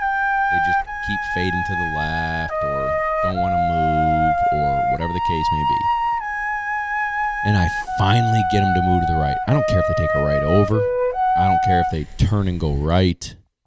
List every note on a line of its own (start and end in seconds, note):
0.00 0.82 G5
0.86 2.49 G#5
2.49 3.31 D#5
3.33 4.98 F5
4.98 6.19 A#5
6.19 7.84 G#5
7.85 9.46 F#5
9.46 10.70 D#5
10.72 11.12 B4
11.12 11.94 F#5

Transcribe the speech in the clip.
they just keep fading to the left or don't want to move or whatever the case may be. And I finally get them to move to the right. I don't care if they take a right over. I don't care if they turn and go right,